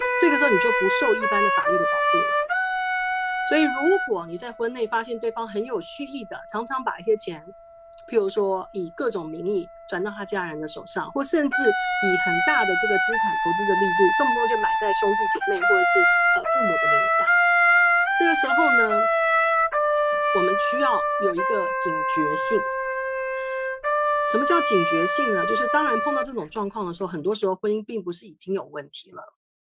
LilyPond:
\new Staff \with { instrumentName = "trumpet" } { \time 4/4 \tempo 4 = 73 b'4. cis''8 d''4 fis''4~ | fis''4 e''2.~ | e''1~ | e''2 fis''2 |
a''2~ a''8. g''16 f''4 | e''4 f''4 g''8 f''8 e''4 | d''2 c''2~ | c''4 d''2. | }